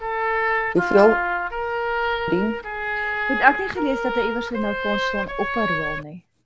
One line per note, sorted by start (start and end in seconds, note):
0.00 0.75 A4
0.76 1.50 F4
1.50 2.63 A#4
2.64 3.75 G#4
3.75 4.50 A#4
4.53 5.27 C5
5.27 6.02 C#5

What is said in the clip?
hoeveel 10 Het ek nie gelees dat hy iewers nou kon staan op parol nie.